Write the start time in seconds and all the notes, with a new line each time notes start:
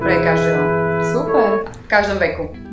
0.00 E3 E4 G#4 B4
1.22 A3 A4 C#5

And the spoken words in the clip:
pre každého, Super. v každom veku.